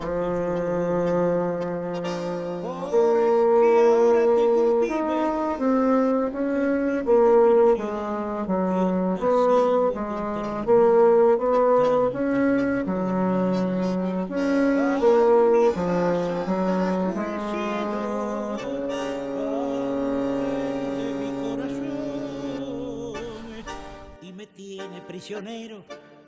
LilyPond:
\new Staff \with { instrumentName = "bassoon" } { \time 4/4 \tempo 4 = 83 f1 | ais2~ ais8. dis'4 c'16~ | c'8. cis'4 ais4 gis4 fis16~ | fis8. b4 gis4 ais4 b16~ |
b8. cis'4 fis2 cis'16~ | cis'8. ais4 f4 fis4 gis16~ | gis4.~ gis16 cis2~ cis16~ | cis1 | }